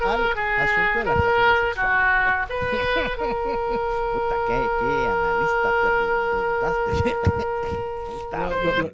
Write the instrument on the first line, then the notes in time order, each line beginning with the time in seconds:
oboe
0.00 A#4
0.35 G#4
1.05 A#4
1.75 F#4
2.49 B4
3.17 A#4
8.50 C5